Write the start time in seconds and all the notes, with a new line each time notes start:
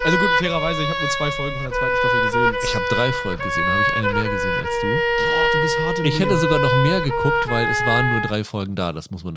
0.00 B4
0.42 C#5
1.70 B4
2.32 A#4
2.52 B4
3.39 C#5
4.02 B4
4.12 A#4
4.24 B4
4.63 A#4
6.22 B4
7.09 A#4
7.47 G#4